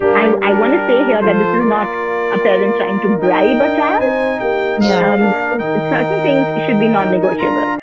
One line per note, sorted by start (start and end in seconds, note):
0.00 1.20 G3
0.00 0.41 A#3
0.00 0.39 D4
0.00 0.39 G4
0.40 1.22 D4
0.40 1.19 G4
0.40 1.21 A#4
1.19 1.61 F3
1.19 3.21 F4
1.19 1.59 A4
1.19 1.60 C5
1.59 3.17 A#3
1.59 3.99 A#4
1.59 3.20 D5
3.17 3.57 D#4
3.17 5.19 D#4
3.17 4.00 G5
3.58 3.98 D4
4.00 4.40 C4
4.00 4.39 C5
4.00 4.39 G#5
4.39 4.81 A#3
4.39 4.79 G4
4.39 4.79 G5
4.80 5.20 G#3
4.80 5.20 C5
4.80 5.58 F5
5.19 5.59 A#3
5.19 5.59 D4
5.19 7.80 A#4
5.58 6.99 D#3
5.58 7.38 D#4
5.58 7.18 G5
7.00 7.40 D#4
7.21 7.38 G#5
7.38 7.80 D4
7.38 7.78 F4
7.38 7.78 A#5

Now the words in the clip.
I I want to say here that this is not a parent trying to bribe a child. Yeah. Um, certain things should be non-negotiable,